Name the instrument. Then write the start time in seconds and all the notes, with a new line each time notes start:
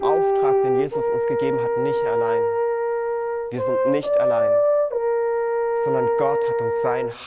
horn
0.00 G4
0.91 A#4
3.56 C5
4.03 D5
4.91 A#4